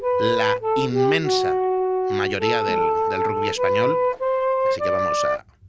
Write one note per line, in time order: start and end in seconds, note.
0.00 0.59 B4
0.59 0.89 A4
0.89 1.19 G4
1.19 2.38 F#4
2.38 3.55 A4
3.55 4.15 B4
4.19 4.78 C5
4.78 5.38 D5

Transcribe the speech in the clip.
la inmensa mayoría del, del rugby español, así que vamos a,